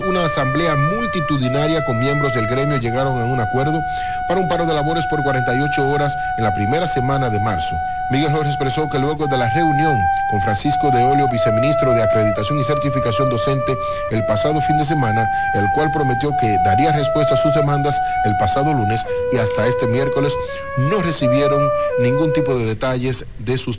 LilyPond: \new Staff \with { instrumentName = "flute" } { \time 4/4 \tempo 4 = 85 d''2 e''2 | fis''1~ | fis''1~ | fis''4 g''2 fis''4 |
e''4. d''2~ d''8 | e''8 fis''8 g''2 fis''4 | e''4 fis''2 b'4~ | b'4 cis''4 d''4 b'4 | }